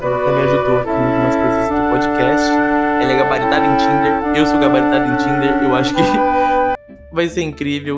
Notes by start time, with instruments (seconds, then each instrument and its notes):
0.00 bassoon B3, clarinet F#4, oboe B4, flute D5
0.83 bassoon C#4, clarinet E4, oboe A4, flute E5
1.68 bassoon D4, clarinet D4, flute F#5
3.38 bassoon C#4, clarinet E4, flute G5
4.20 bassoon D4, clarinet D4, flute F#5
5.07 bassoon C#4
5.93 bassoon B3, oboe B4, flute G5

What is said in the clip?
Ela até me ajudou aqui em algumas coisas do podcast. Ela é gabaritada em Tinder. Eu sou gabaritada em Tinder. Eu acho que vai ser incrível.